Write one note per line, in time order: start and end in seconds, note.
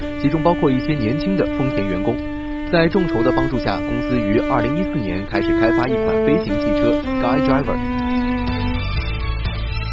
0.00 2.94 D4
2.94 3.52 E4
3.52 5.28 D4
5.32 5.87 E4
5.87 6.46 A3
6.48 7.04 D4
7.04 7.63 C4
7.64 8.82 B3